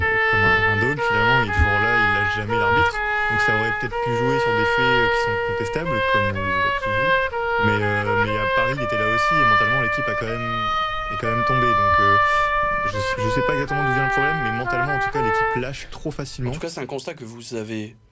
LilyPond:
\new Staff \with { instrumentName = "oboe" } { \time 4/4 \tempo 4 = 123 a'2 ais'4 gis'4~ | gis'4 ais'4 gis'2 | ais'1 | c''4 cis''4 c''4 ais'4 |
gis'8 ais'8 c''4 d''2~ | d''4 dis''2 d''4~ | d''2~ d''8 c''8 b'4 | g'2 f'8 g'8 a'4 | }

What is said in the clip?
comme un, dog, finalement, il est toujours là, il lâche jamais l'arbitre. Donc ça aurait peut-être pu jouer sur des faits euh, qui sont contestables, comme on les a tous vus. Mais, euh, mais à Paris, il était là aussi, et mentalement, l'équipe a quand même est quand même tombé. Donc, je ne sais pas exactement d'où vient le problème, mais mentalement, en tout cas, l'équipe lâche trop facilement. En tout cas, c'est un constat que vous avez